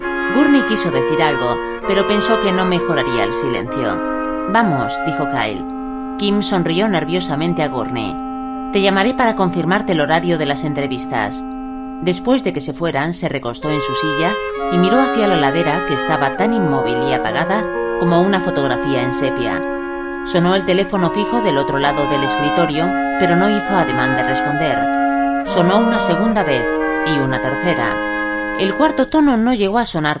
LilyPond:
<<
  \new Staff \with { instrumentName = "flute" } { \time 4/4 \tempo 4 = 66 cis''2 dis''4 cis''4 | dis''4 f''4 dis''2~ | dis''1~ | dis''1 |
f''8 fis''8 gis''4 fis''4 gis''4~ | gis''2. ais''4 | gis''8 fis''8 f''4 fis''16 gis''16 fis''8 f''4 | dis''4 cis''4 c''2 | }
  \new Staff \with { instrumentName = "oboe" } { \time 4/4 gis'4 ais'4 c''4 ais'4 | gis'1~ | gis'1~ | gis'2. c''4 |
cis''4 dis''4 cis''2~ | cis''1 | c''4 gis'2. | ais'4 gis'8 g'8 gis'2 | }
  \new Staff \with { instrumentName = "clarinet" } { \time 4/4 f'2 fis'4 f'4 | dis'4 cis'4 c'2~ | c'1~ | c'2. gis'4~ |
gis'2 cis'8 dis'8 f'4~ | f'2. fis'4 | dis'4 cis'4 dis'4 cis'4 | ais4 dis'2. | }
  \new Staff \with { instrumentName = "bassoon" } { \time 4/4 cis'4 ais4 a4 ais4 | c'4 cis'4 gis2~ | gis1~ | gis1 |
cis'4. c'8 ais4 f8 ais8 | cis'2. dis'4 | gis4 cis'4 c'4 cis'4 | g4 dis4 gis2 | }
>>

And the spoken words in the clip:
Gurney quiso decir algo, pero pensó que no mejoraría el silencio. Vamos, dijo Kyle. Kim sonrió nerviosamente a Gurney. Te llamaré para confirmarte el horario de las entrevistas. Después de que se fueran, se recostó en su silla y miró hacia la ladera que estaba tan inmóvil y apagada como una fotografía en sepia. Sonó el teléfono fijo del otro lado del escritorio, pero no hizo ademán de responder. Sonó una segunda vez y una tercera. El cuarto tono no llegó a sonar